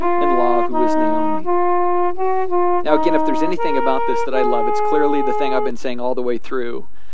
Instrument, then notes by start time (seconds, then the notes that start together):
saxophone
0.00 F4
0.70 D#4
1.42 F4
2.14 F#4
2.47 F4
2.84 D#4
3.56 A#4
4.30 G#4